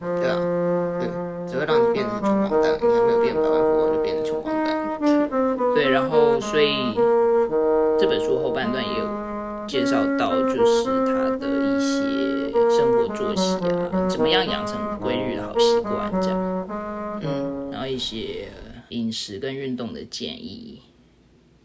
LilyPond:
\new Staff \with { instrumentName = "bassoon" } { \time 4/4 \tempo 4 = 108 f2. ais8 gis8 | g8 dis8 ais4 dis2 | dis'4 d'8 c'8 b8 c'8 ais8 gis8~ | gis8 ais4 dis2 gis8~ |
gis4. cis'4 c'8 ais8 c'8~ | c'8 cis'2 ais4 gis8 | fis8 f8 fis8 dis8 gis4 gis,4 | ais8 gis8 fis4 gis4 cis4 | }